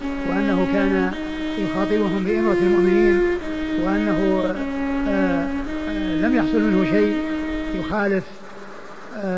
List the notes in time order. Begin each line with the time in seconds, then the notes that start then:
0.00 C#4
1.11 D#4
2.26 F4
3.40 D#4
4.54 C#4
5.66 D#4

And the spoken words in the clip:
وأنه كان يخاطبهم بإمرة المؤمنين وأنه آه، لم يحصل منه شيء يخالف